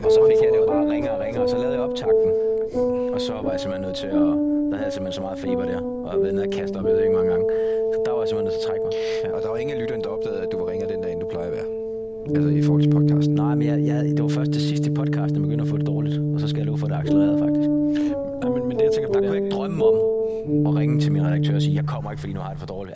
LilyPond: \new Staff \with { instrumentName = "tuba" } { \time 4/4 \tempo 4 = 88 a4 d'8 cis'8 b4 a4 | b4 cis'4 d'4 cis'4 | b4 g4 a2~ | a1~ |
a2 d2~ | d1~ | d4 d'4. cis'8 b8 a8 | g4 a4 d2 | }